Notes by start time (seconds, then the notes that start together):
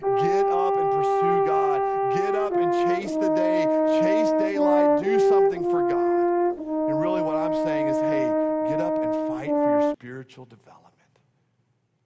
0.01 G4
2.50 F4
3.04 D#4
4.53 D4
5.01 G4
5.55 F4
6.57 D#4
9.44 D4